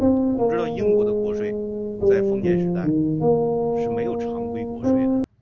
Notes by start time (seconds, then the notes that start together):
0.00 C4
0.38 A#3
0.78 G#3
2.00 G3
2.43 F3
2.82 D#3
3.20 A#3
4.83 C4